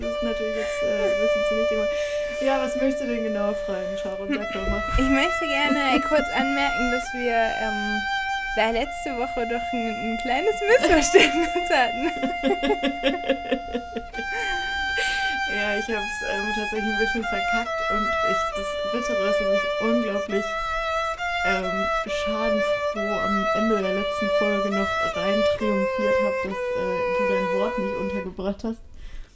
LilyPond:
\new Staff \with { instrumentName = "violin" } { \time 4/4 \tempo 4 = 68 d''1~ | d''4 e''2 f''4 | g''2 f''2~ | f''1 |
g''2 gis''4 g''8 f''8 | e''4 d''2 e''4 | f''8 e''8 d''4 e''4 d''4 | e''8 d''8 c''4 b'2 | }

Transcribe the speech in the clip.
es natürlich jetzt äh, ein bisschen zu nicht gemacht. Ja, was möchtest du denn genau fragen, Sharon? Sag doch mal. Ich möchte gerne kurz anmerken, dass wir... Ähm, da letzte Woche doch ein, ein kleines Missverständnis hatten. ja, ich habe es ähm, tatsächlich ein bisschen verkackt und ich das Bittere ist, dass ich unglaublich ähm, schadenfroh am Ende der letzten Folge noch rein triumphiert habe, dass äh, du dein Wort nicht untergebracht hast.